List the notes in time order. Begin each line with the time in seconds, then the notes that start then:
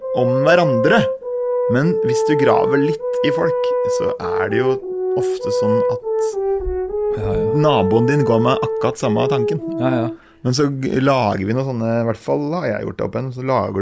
0.00 C5
1.21 B4
1.80 A4
2.99 B4
4.19 A4
4.49 G4
4.82 F#4
5.39 B4
6.02 A4
6.32 G4
6.60 F#4
6.88 G#4
7.18 A4
9.01 G#4
9.57 E4